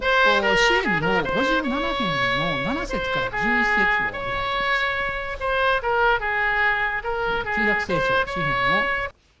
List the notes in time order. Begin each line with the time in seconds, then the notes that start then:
0.01 C5
0.41 A#4
0.84 G#4
1.01 A#4
1.24 C5
1.63 C#5
2.89 C5
3.31 G#4
4.13 C#5
5.40 C5
5.82 A#4
6.20 G#4
7.03 A#4
7.44 G#4
7.88 C5
8.26 C#5